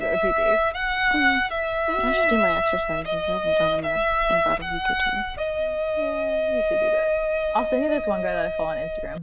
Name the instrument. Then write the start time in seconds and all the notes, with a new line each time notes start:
violin
0.00 E5
0.73 F#5
1.50 E5
3.05 D#5
3.82 E5
4.61 F#5
5.37 D#5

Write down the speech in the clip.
go to PT. Mm, I should do my exercises. I haven't done them in, a, in about a week or two. Yeah, you should do that. I'll send you this one guy that I follow on Instagram